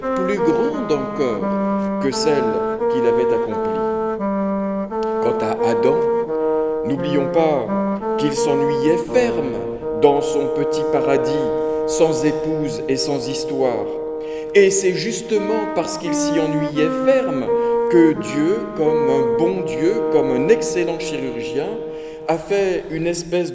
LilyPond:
\new Staff \with { instrumentName = "bassoon" } { \time 4/4 \tempo 4 = 86 c'8 ais8 gis4 g4 a4 | ais4 a4 g4 a4 | ais4 dis4 f4 g8 a8 | ais4 ais,4 dis2~ |
dis1~ | dis2 dis'4 d'4 | c'4 ais4 gis4 ais4 | dis1 | }